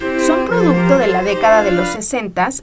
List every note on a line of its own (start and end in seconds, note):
0.00 0.50 C4
0.00 0.50 E4
0.00 0.48 G4
0.00 1.47 C5
0.50 0.97 F3
0.50 0.74 F4
0.50 0.74 A4
0.74 0.96 G4
0.74 0.99 A#4
0.96 1.22 F4
0.96 1.21 A4
0.96 1.74 C5
1.25 1.46 D#4
1.25 1.50 G4
1.46 1.96 D4
1.46 1.96 F4
1.46 1.96 F5
1.75 1.96 B4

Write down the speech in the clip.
son producto de la década de los 60,